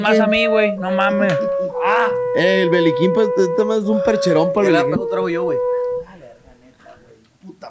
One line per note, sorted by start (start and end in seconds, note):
0.00 0.76 D#5
0.77 1.72 C#5
1.72 3.80 B4
3.83 4.56 C#5
4.56 4.94 B4
4.96 5.30 A#4
5.30 6.06 B4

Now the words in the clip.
más beliquín. a mí, güey. No mames. Eh, el beliquín, pues, este más es un percherón para el la beliquín. trago yo, güey. Puta